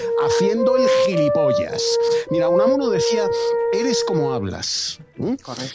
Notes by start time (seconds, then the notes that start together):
0.00 A#4
0.56 C5
1.12 D5
1.68 A#4
2.27 C5
2.80 A#4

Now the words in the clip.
haciendo el gilipollas. Mira, Unamuno decía, eres como hablas. ¿Mm?